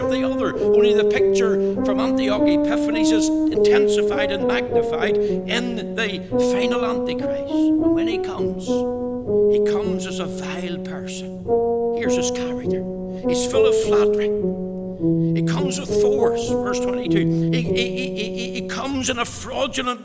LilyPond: \new Staff \with { instrumentName = "tuba" } { \time 4/4 \tempo 4 = 102 c'4 gis4 g4 c'4 | d'4 dis'4 gis4 cis'8 b8 | ais8 gis8 fis4.~ fis16 b4~ b16~ | b16 cis'8 dis'8 e'8 fis'8 fis8 b4 gis16~ |
gis8. fis2~ fis8. ais8~ | ais8 b4 fis4 b8 a8 gis8~ | gis8 fis4 e4 fis8 gis8 ais8 | b4 e4 fis2 | }